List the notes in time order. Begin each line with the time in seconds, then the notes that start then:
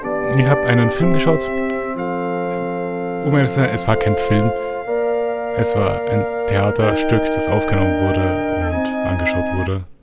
0.00 B3 D4 G4 D5
0.99 C4 E5
1.94 F3 A4 F5
3.89 A3 F4 C5
4.85 A#3 A#4 D5
6.78 D#4 D#5 G5
7.76 D4
8.71 C4 D#4 G#5